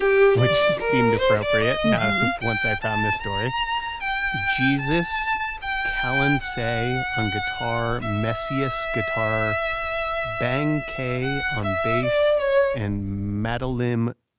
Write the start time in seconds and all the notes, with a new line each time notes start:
0.00 G4
0.37 D5
0.79 A#4
1.17 C5
1.41 D5
1.61 D#5
1.97 F5
2.40 G5
2.81 A5
3.19 A#5
3.99 G5
4.77 A5
5.61 G5
6.40 F#5
8.01 E5
11.21 F#5
11.63 E5
12.02 D5
12.39 C#5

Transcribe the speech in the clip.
which seemed appropriate now, mm-hmm. once I found this story. Jesus Calansay on guitar, Messias guitar, Bang K on bass, and Madeline